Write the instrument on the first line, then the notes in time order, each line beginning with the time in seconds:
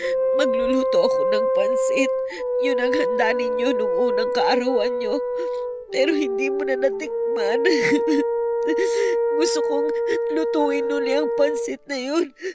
horn
0.00 C5
2.36 B4
5.88 G4
7.02 A#4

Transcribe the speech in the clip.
Magluluto ako ng pansit. Yun ang handa ninyo nung unang kaarawan nyo. Pero hindi mo na natikman. Gusto kong lutuin uli ang pansit na yun